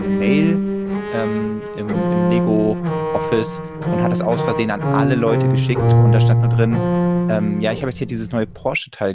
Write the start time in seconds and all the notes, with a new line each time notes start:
0.00 G3
0.93 G#3
1.92 F3
2.87 D#3
3.84 F3
4.35 D#3
4.83 C#3
5.28 C3
5.77 A#2
6.73 F3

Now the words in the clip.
eine Mail ähm, im, im Lego-Office und hat das aus Versehen an alle Leute geschickt und da stand nur drin, ähm, ja, ich habe jetzt hier dieses neue Porsche-Teil